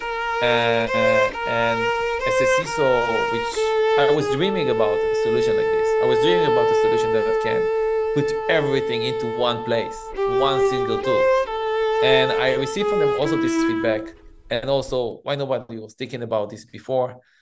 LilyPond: \new Staff \with { instrumentName = "violin" } { \time 4/4 \tempo 4 = 136 ais'2 c''4 ais'4~ | ais'4 c''4 ais'2 | a'4. gis'8 a'2~ | a'1~ |
a'1~ | a'2. g'4~ | g'4 c''4 a'2~ | a'4 gis'4 e'2 | }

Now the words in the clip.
Uh, and as a CISO, which I was dreaming about a solution like this. I was dreaming about a solution that can put everything into one place one single tool. And I received from them also this feedback and also why nobody was thinking about this before.